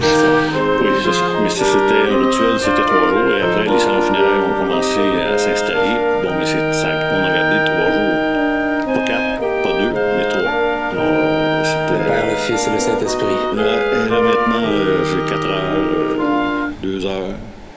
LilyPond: <<
  \new Staff \with { instrumentName = "oboe" } { \time 4/4 \tempo 4 = 115 g'4 c''2 ais'4 | dis''4 d''4 c''4 ais'4~ | ais'4 dis''4 f''2 | g''1~ |
g''4 gis''4 g''4 f''4~ | f''4 g''2 f''4~ | f''4 dis''4 f''4 d''4 | dis''2. f''4 | }
  \new Staff \with { instrumentName = "clarinet" } { \time 4/4 dis'2 gis'4 g'4~ | g'8 c''4 ais'4 a'8 f'4 | g'2 c''4 ais'4~ | ais'1~ |
ais'4 c''4 g'4 c''4 | ais'2. b'4 | ais'4 fis'4 b'4 ais'4~ | ais'1 | }
  \new Staff \with { instrumentName = "trombone" } { \time 4/4 ais4 c'4 f'8 dis'8 d'4 | c'4 f'4. dis'8 d'4~ | d'4 dis'2 d'4 | dis'1~ |
dis'1 | d'4 dis'2. | d'4 dis'4 gis'4 f'4 | g'2. f'4 | }
  \new Staff \with { instrumentName = "tuba" } { \time 4/4 dis4 gis8 g8 f4 g4 | c'4 d'8 dis'8 f'8 f8 ais4 | g4 c'8 ais16 c'16 gis4 ais4 | dis2. dis'4 |
d'4 c'4 ais4 gis4 | ais4 dis2 gis4 | ais8 b4. gis4 ais4 | dis2 dis'4 d'4 | }
>>